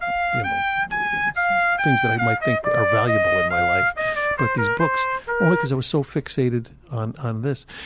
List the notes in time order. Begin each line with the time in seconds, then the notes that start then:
0.00 F5
0.43 G5
0.89 G#5
1.35 F5
1.78 G5
2.18 F5
2.40 D#5
2.64 D5
3.06 D#5
3.50 F5
3.96 D#5
4.15 D5
4.37 C5
4.58 A#4
4.79 C5
5.27 A#4